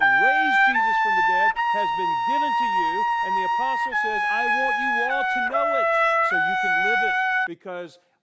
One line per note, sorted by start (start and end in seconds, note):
0.00 0.74 G5
0.74 1.53 A5
1.55 3.91 A#5
3.91 5.09 G#5
5.09 5.49 F#5
5.52 6.30 E5
6.30 7.47 F#5